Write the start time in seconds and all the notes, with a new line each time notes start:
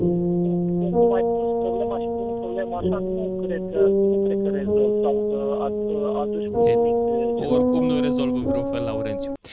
0.00 F3
0.92 A#3
2.82 F#3
3.74 G3
4.65 G#3
6.53 A#3
7.48 B3
8.45 C#4